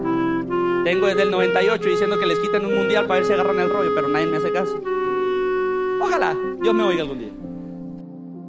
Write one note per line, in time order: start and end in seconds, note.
0.00 0.43 E4
0.47 0.89 F4
0.89 1.10 F#4
1.10 1.32 G#4
1.34 1.77 A#4
1.79 2.65 G#4
2.65 3.08 A#4
3.08 4.82 G#4
4.82 6.56 F#4
6.57 7.00 F4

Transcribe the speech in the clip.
Tengo desde el 98 diciendo que les quiten un mundial para ver si agarran el rollo, pero nadie me hace caso. Ojalá Dios me oiga algún día.